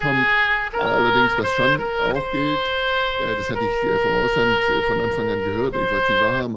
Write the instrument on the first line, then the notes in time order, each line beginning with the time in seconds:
oboe
0.00 G#4
0.72 A#4
1.43 C5
1.78 A#4
2.14 C5
3.54 A#4
5.72 C5